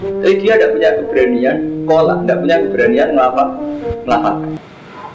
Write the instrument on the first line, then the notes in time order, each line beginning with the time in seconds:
tuba
0.00 G3
0.50 A3
1.03 A#3
1.48 D#3
2.03 F3
2.53 G3
2.79 A3
3.05 A#3
3.32 C4
3.56 D4
3.81 A#3
4.07 D#3